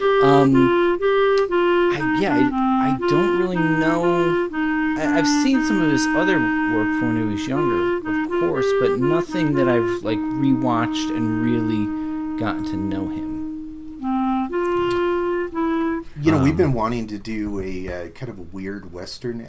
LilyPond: \new Staff \with { instrumentName = "clarinet" } { \time 4/4 \tempo 4 = 120 g'4 f'4 g'4 f'4 | dis'8 d'8 c'4 f'4 dis'4 | f'4 dis'4 d'4 dis'4~ | dis'2. f'4 |
dis'8 f'8 g'4 f'8 dis'8 f'4 | dis'1~ | dis'1 | c'4 f'2 e'4 | }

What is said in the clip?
Um, I yeah I, I don't really know. I, I've seen some of his other work from when he was younger, of course, but nothing that I've like rewatched and really gotten to know him. You know, we've Um, been wanting to do a uh, kind of a weird Western